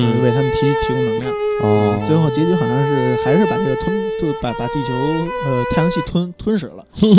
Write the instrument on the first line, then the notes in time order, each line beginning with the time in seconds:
violin
0.00 A4
1.23 G#4
1.99 A4
4.46 A#4
5.26 B4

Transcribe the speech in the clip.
为他们提提供能量。哦，最后结局好像是还是把这个吞吞把把地球呃太阳系吞吞噬了